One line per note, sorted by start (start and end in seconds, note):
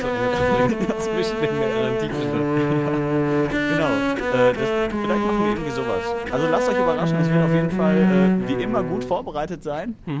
0.00 0.69 B3
0.69 2.09 A3
2.11 3.50 D3
3.51 3.82 D4
3.82 4.17 C#4
4.19 4.54 B3
4.55 4.90 A3
4.91 5.56 G#3
5.56 6.26 A#3
6.29 6.99 B3
6.99 7.68 E3
7.71 8.41 F#3
8.41 9.11 B2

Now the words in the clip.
zu Ende zu bringen zwischen den mehreren Titeln dann. Genau. Äh, das, vielleicht machen wir irgendwie sowas. Also lasst euch überraschen, es wird auf jeden Fall äh, wie immer gut vorbereitet sein